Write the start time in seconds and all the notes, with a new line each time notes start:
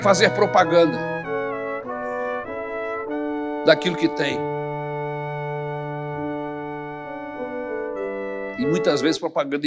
0.00 B2 D#4 B4 F#5
0.61 E3 E4 G#5
0.91 D#4
1.22 A3 C#4 C#5 F#5
1.51 E5
1.83 B3 F#4 B4 D5
2.45 C#4 E4 A4 E5
3.05 D4 F#5
4.30 D3
6.14 D4
7.03 C#4
7.35 B3 B4
7.67 A3
7.95 G3 E5
8.59 A3 C#4 A4
8.90 G4